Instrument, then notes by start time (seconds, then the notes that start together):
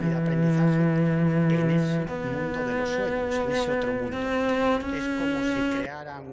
cello
0.00 E3
2.08 B3
4.12 C4
4.81 C#4